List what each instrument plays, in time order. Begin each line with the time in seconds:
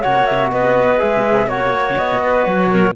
0.00 cello A#3, trombone F#4, clarinet C#5, flute F#5
0.26 flute E5
0.50 cello B3, clarinet B4, flute D#5
0.98 cello G#3, trombone G#4, flute E5
1.46 cello A#3, trombone F#4, clarinet C#5, flute C#5
1.97 cello B3, flute D#5
2.22 clarinet B4
2.44 cello F#3, flute C#5
2.71 clarinet A#4